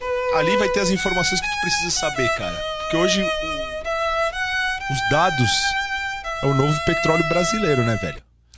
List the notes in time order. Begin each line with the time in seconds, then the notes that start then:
0.00 B4
0.95 F#5
1.41 G#5
1.96 F#5
2.15 E5
2.40 D#5
3.84 E5
4.32 F#5
4.80 G5
6.23 E5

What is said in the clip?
Ali vai ter as informações que tu precisa saber, cara. Porque hoje o- os dados é o novo petróleo brasileiro, né, velho?